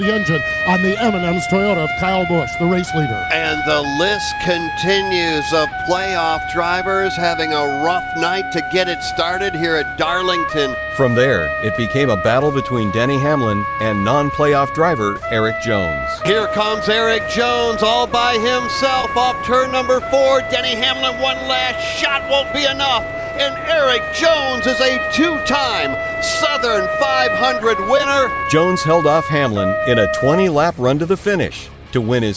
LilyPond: \new Staff \with { instrumentName = "trumpet" } { \time 4/4 \tempo 4 = 63 dis''4 f''2 fis''4 | gis''2 fis''2~ | fis''2~ fis''8 cis''8 dis''4~ | dis''4 cis''2. |
e''4 dis''2 cis''4~ | cis''4 e''2.~ | e''4 dis''2 e''4 | dis''4 cis''2 dis''4 | }